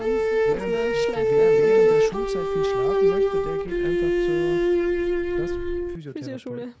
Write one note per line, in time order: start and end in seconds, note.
0.00 0.58 A4
0.59 1.14 A#4
1.14 2.10 A4
2.12 3.66 G4
3.69 5.95 F4